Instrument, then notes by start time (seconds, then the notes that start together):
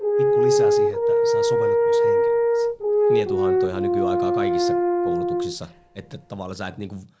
horn
0.00 G#4
0.93 A#4
2.79 G#4
3.25 F#4
3.72 F4